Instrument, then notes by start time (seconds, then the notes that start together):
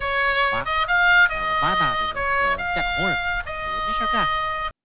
oboe
0.00 C#5
0.65 D#5
0.87 F5
1.29 D#5
2.14 C#5
2.57 F5
3.46 D#5